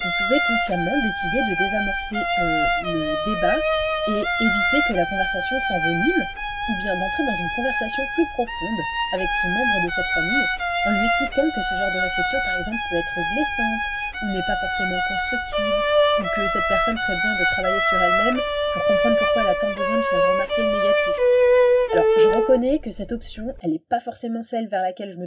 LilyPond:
\new Staff \with { instrumentName = "violin" } { \time 4/4 \tempo 4 = 85 f''4 g''2 f''4 | dis''2 f''4 g''4~ | g''4 gis''2. | ais''4 gis''4 fis''4 f''4 |
fis''2 gis''2 | fis''2 d''4 e''4 | fis''4 e''4 d''2 | cis''4 d''4 b'4 a'4 | }